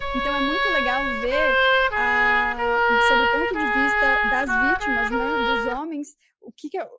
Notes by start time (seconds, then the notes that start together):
0.00 C#5
1.30 C5
1.91 G#4
2.58 A#4
3.54 G#4
4.47 F#4
4.79 G#4
5.10 A#4